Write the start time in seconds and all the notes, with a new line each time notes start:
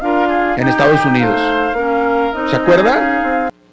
0.00 D4 F4 A#4 F5
0.28 G#4
0.58 D#4 G4 G5
1.18 A3 C5 F5
1.72 A#3 C#4 A#4
2.32 C4 D#4 D#5
2.63 G#4
2.91 C#4 F5
3.22 C4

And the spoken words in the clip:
en Estados Unidos. ¿Se acuerda?